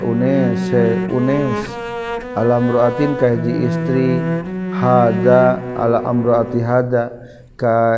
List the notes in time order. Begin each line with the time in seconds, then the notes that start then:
0.00 F#3
1.10 G#3
1.66 A#3
2.21 B3
3.33 E3
4.44 F#3
5.56 B2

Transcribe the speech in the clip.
unes se unes. Alam ruatin ka hiji istri hada ala amraati hada. ka